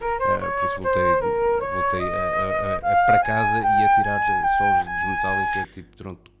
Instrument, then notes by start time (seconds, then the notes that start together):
flute
0.00 A#4
0.19 C5
0.40 C#5
0.83 C5
1.20 A#4
1.60 C#5
1.99 D#5
2.82 F5
3.22 G#5
3.62 G5
4.03 G#5
4.43 G5
4.86 G#5